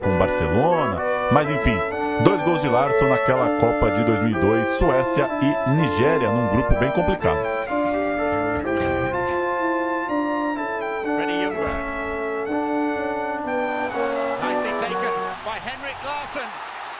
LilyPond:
<<
  \new Staff \with { instrumentName = "trumpet" } { \time 4/4 \tempo 4 = 125 b'4. cis''8 d''4 e''4 | fis''4 g''8 fis''8 e''4 f''4~ | f''4 g''4 a''2~ | a''2 g''4 a''8 g''8 |
f''2 g''4 a''4~ | a''4 ais''4 a''8 g''8 fis''4 | e''2 fis''2 | g''4 fis''8 e''8 d''4 cis''4 | }
  \new Staff \with { instrumentName = "horn" } { \time 4/4 fis'2 b'4 a'4~ | a'4 b'4 cis''4 d''4~ | d''4 c''2 e''4 | a'4 d''2 cis''4 |
d''2 c''2~ | c''4 d''4 a'2~ | a'1 | b'4 cis''4 fis'8 gis'8 ais'4 | }
  \new Staff \with { instrumentName = "trombone" } { \time 4/4 d'4. e'8 fis'4 e'4 | d'2 a'2~ | a'4 g'4 f'4 e'4 | f'2 e'8 d'8 e'4 |
f'8 g'8 a'4 g'4 f'4~ | f'2 e'4 d'4 | cis'2 d'2~ | d'4 cis'4 d'8 e'8 fis'4 | }
  \new Staff \with { instrumentName = "tuba" } { \time 4/4 b2. cis'4 | d'4 b4 a4 d'4~ | d'4 e'4 f'8 e'8 d'8 cis'8 | d'8 c'8 ais2 a4 |
d'2 e'4 f'4 | e'4 d'4 cis'4 d'4 | a2 d'4 cis'4 | b4 ais4 b4 fis4 | }
>>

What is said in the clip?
com o Barcelona, mas enfim, dois gols de Larsson naquela Copa de 2002, Suécia e Nigéria, num grupo bem complicado. Freddie Youngberg. Nicely taken by Henrik Larsson.